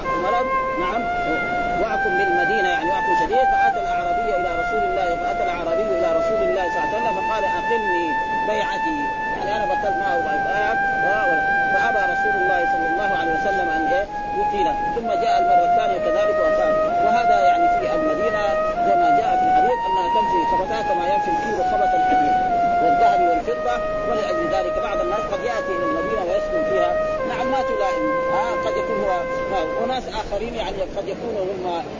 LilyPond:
\new Staff \with { instrumentName = "flute" } { \time 4/4 \tempo 4 = 64 c''4 f''4 g''4 a''8 g''8 | f''2 e''4 a''4~ | a''2 gis''8 g''4.~ | g''2. gis''4 |
f''4 dis''4 f''4 dis''4 | f''8 fis''8 ais''4 gis''4 fis''4 | f''4 dis''2 cis''4 | dis''4 c''2. | }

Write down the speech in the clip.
مرض نعم وعك بالمدينة يعني وعك شديد. فأتى الاعرابي إلى رسول الله فأتى الأعرابي إلى رسول الله صلى الله عليه وسلم فقال أقلني بيعتي. يعني أنا بطلت معه بيعه فأبى رسول الله صلى الله عليه وسلم أن إيه؟ يقيل. ثم جاء المرة الثانية كذلك وقال وهذا يعني في المدينة زي ما جاء في الحديث أنها تمشي خبثها كما يمشي الكيلو خبث الحديد. والذهب والفضة ولأجل ذلك بعض الناس قد يأتي إلى المدينة ويسكن فيها. نعم ما تلائم. آه قد يكون هو وناس آخرين يعني قد يكونوا هم